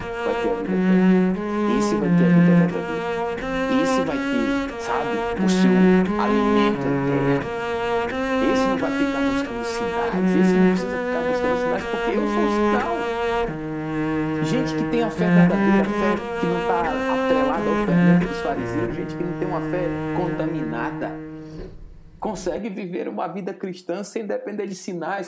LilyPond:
\new Staff \with { instrumentName = "cello" } { \time 4/4 \tempo 4 = 89 ais4 fis4 gis4 f4 | ais4 c'4 cis'4 ais4 | fis4 gis4 cis4 ais4 | c'4 cis'4 ais4 fis4 |
b4. ais8 gis4 ais4 | dis2~ dis8 f8 g8 gis8 | ais4 c'4 gis8 f8 ais8 ais,8 | dis1 | }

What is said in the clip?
vai ter a vida eterna. Esse vai ter a vida verdadeira. Esse vai ter, sabe, o seu alimento eterno. Esse não vai ficar buscando sinais. Esse não precisa ficar buscando sinais porque eu sou o sinal. Gente que tem a fé verdadeira, a fé que não está atrelada ao fermento dos fariseus, gente que não tem uma fé contaminada consegue viver uma vida cristã sem depender de sinais.